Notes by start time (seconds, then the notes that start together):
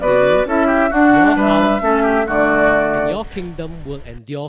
0.00 B3 F#4 B4 D5
0.45 C#4 E4 A4 E5
0.66 G4
0.89 D4 F#4 F#5
1.35 G3 B4 E5
1.80 A3 C#4 A4
2.02 G4
2.25 D3 A3 F#4 D5